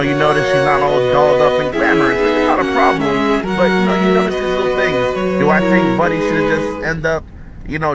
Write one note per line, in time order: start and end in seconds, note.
0.00 0.86 A#3
0.00 1.71 F#4
0.00 0.87 C#5
0.00 0.86 F#5
0.86 1.72 B3
0.86 1.72 B4
0.86 1.72 D#5
1.72 2.12 C#4
1.72 2.15 E4
1.72 2.57 G#4
1.72 2.57 E5
2.12 2.55 B3
2.12 2.57 D#4
2.57 2.97 A#3
2.57 3.43 C#4
2.57 2.99 F#4
2.57 2.99 F#5
2.97 3.39 G#3
2.97 3.43 G#4
2.97 3.42 E5
3.43 4.28 F#3
3.43 5.57 F#4
3.43 4.29 A#4
3.43 3.88 F#5
3.88 4.30 E5
4.28 5.14 B3
4.28 5.58 B4
4.28 5.14 D#5
5.14 6.00 F#3
5.14 6.00 C#5
5.58 5.99 E4
5.58 6.01 A#4
5.99 6.89 G#3
5.99 6.85 D#4
5.99 6.86 G#4
5.99 6.87 B4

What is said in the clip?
you notice she's not all dolled up and glamorous, which is not a problem. But you know, you notice these little things. Do I think Buddy should have just end up you know,